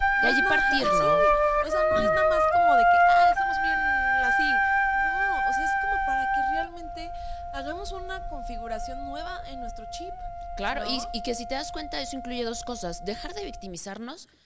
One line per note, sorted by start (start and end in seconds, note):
0.00 0.81 G5
0.81 1.65 D5
1.67 2.51 D#5
2.51 3.34 F5
3.35 6.66 G5
6.66 13.74 F5